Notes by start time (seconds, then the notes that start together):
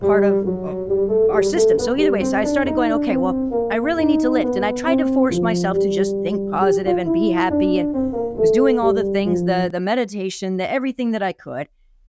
0.01 G3
0.45 F#3
0.88 G3
1.08 A3
1.31 G3
1.55 A3
1.78 B3
1.97 G3
2.20 C4
2.43 D4
2.66 D#4
2.88 D4
3.08 C4
3.51 A#3
3.98 D#4
4.41 B3
4.85 C4
5.30 F3
5.72 G3
6.60 G4
6.86 F4
7.05 E4
7.50 D4
7.93 C4
8.13 A#3
8.37 A3
8.81 G3
9.25 F3